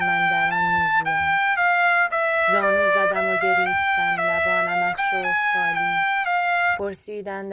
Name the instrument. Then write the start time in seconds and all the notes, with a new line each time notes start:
trumpet
0.00 G5
0.51 A5
1.05 G5
1.57 F5
2.11 E5
2.61 D5
3.14 E5
3.40 F5
3.65 G5
4.17 E5
4.68 F5
4.97 G5
5.23 G#5
5.75 G5
6.25 F5